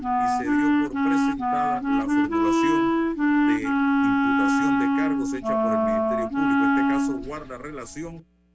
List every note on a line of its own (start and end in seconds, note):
0.00 0.43 B3
0.43 0.88 D4
0.91 1.36 C#4
1.36 1.80 B3
1.80 2.03 C#4
2.05 2.27 D4
2.28 3.15 E4
3.15 3.59 D4
3.60 5.39 C#4
5.41 6.30 A3
6.30 7.20 C#4